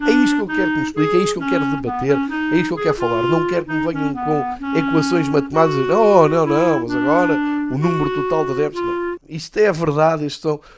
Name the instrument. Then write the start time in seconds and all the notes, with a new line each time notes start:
clarinet
0.00 D4
0.45 D#4
0.93 G#4
1.37 C#4
1.83 B3
2.06 C#4
2.28 D#4
2.74 G#4
2.97 F4
3.65 D#4
3.91 C#4
4.12 B3
4.58 C#4
5.51 F#4
6.42 E4
6.85 D4
7.79 F#4
8.72 F4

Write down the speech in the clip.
É isto que eu quero que me explique, é isto que eu quero debater, é isto que eu quero falar. Não quero que me venham com equações matemáticas. Não, não, não, mas agora o número total de adeptos. Não. Isto é a verdade, estes são,